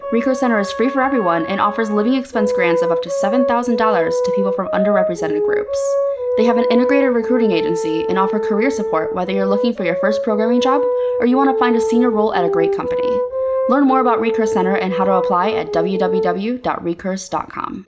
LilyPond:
\new Staff \with { instrumentName = "horn" } { \time 4/4 \tempo 4 = 117 cis''1~ | cis''8 b'4. cis''4 b'4~ | b'4 dis''4 gis'4 cis''4 | b'2 a'2~ |
a'2 b'4 cis''4 | b'2 a'2 | g'4 b'4 c''4 a'4~ | a'4 b'4 a'8 gis'8 a'4 | }